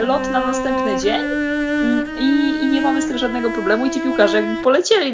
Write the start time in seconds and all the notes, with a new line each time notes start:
0.00 C4
1.03 D4
2.05 D#4
3.10 E4